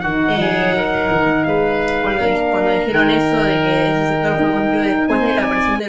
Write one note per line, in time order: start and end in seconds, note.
0.00 0.36 D#3
0.00 2.19 D#4
0.00 0.37 F#4
0.00 1.44 F#5
0.36 0.70 F3
0.36 0.76 G#4
0.70 1.06 F#3
0.70 1.47 A#4
1.10 1.46 D#3
1.44 2.18 G#3
1.44 2.19 B4
1.44 2.88 F5
2.19 2.90 A#3
2.19 2.91 D4
2.19 5.08 A#4
2.90 4.34 D#3
2.90 5.80 D#4
2.90 5.08 G5
4.36 5.08 D#4
5.08 5.80 C4
5.08 5.41 C5
5.08 5.80 G#5
5.41 5.77 D5